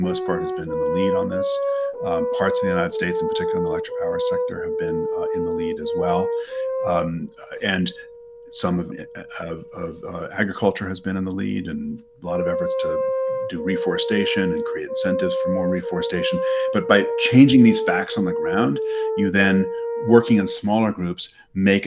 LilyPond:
\new Staff \with { instrumentName = "horn" } { \time 4/4 \tempo 4 = 93 fis'4 b'4 cis''4 b'4~ | b'8 a'4. b'4 a'4~ | a'4 ais'4 c''4 ais'4~ | ais'1~ |
ais'2. c''4~ | c''4 ais'2 c''4~ | c''8 ais'8 c''4 ais'4 a'4 | ais'4 a'4 ais'2 | }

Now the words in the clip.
most part, has been in the lead on this. Um, parts of the United States, in particular in the electric power sector, have been uh, in the lead as well. Um, and some of, of, of uh, agriculture has been in the lead, and a lot of efforts to do reforestation and create incentives for more reforestation. But by changing these facts on the ground, you then working in smaller groups make